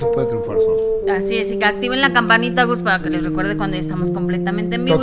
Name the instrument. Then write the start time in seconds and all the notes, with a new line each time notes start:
tuba
0.00 A#3
0.51 A3
1.01 G3
2.01 F3
3.00 D#3
3.98 F3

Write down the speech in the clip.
se puede triunfar solo. Así es, y que activen la campanita, Gus, para que les recuerde cuando estamos completamente en vivo.